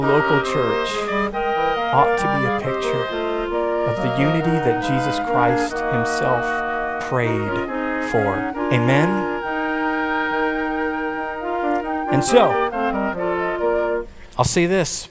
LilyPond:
<<
  \new Staff \with { instrumentName = "flute" } { \time 4/4 \tempo 4 = 137 dis''2. g''4 | f''4 g''8 f''8 dis''2 | d''4 dis''4 fis''4 f''4~ | f''4 dis''2.~ |
dis''2~ dis''8 f''8 fis''8 gis''8~ | gis''4. g''2~ g''8~ | g''2 f''4 g''4~ | g''4 f''8 dis''8 d''8 dis''8 d''4 | }
  \new Staff \with { instrumentName = "oboe" } { \time 4/4 ais'4 c''4. d''8 dis''4~ | dis''8 d''4. c''2 | ais'2. b'4 | ais'8 gis'8 fis'2.~ |
fis'8 ais'4 gis'2 ais'8~ | ais'1~ | ais'1 | dis''8 d''8 c''8 ais'8 a'4 ais'4 | }
  \new Staff \with { instrumentName = "clarinet" } { \time 4/4 g'2 gis'4 ais'4~ | ais'4. gis'8 g'4 f'4~ | f'4 ais4 dis'2 | d'4 ais2.~ |
ais8 fis'8 f'8 dis'4 cis'8 dis'8 f'8~ | f'4. dis'2~ dis'8~ | dis'2 f'4 dis'8 f'8 | g'4 c'4 f'2 | }
  \new Staff \with { instrumentName = "bassoon" } { \time 4/4 dis'8 cis'8 c'8 ais8 gis8 g8 gis8 e8 | ais4 g4 c'8 ais8 a4 | ais4 fis8 f8 dis4 gis4 | ais4 dis2.~ |
dis8 dis'8 cis'8 c'4 cis'4 d'8~ | d'4. dis'2 dis8~ | dis4. dis'4 d'8 dis'8 d'8 | c'8 ais8 a8 g8 f4 ais4 | }
>>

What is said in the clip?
local church, ought to be a picture of the unity that Jesus Christ himself prayed for. Amen? And so, I'll say this